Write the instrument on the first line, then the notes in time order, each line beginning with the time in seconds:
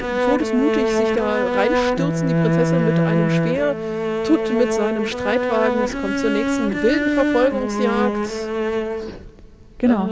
cello
0.00 B3
0.39 A3
1.18 B3
1.97 E3
3.56 A3
5.11 B3
5.92 C#4
6.72 D4
7.51 G#3
8.28 A3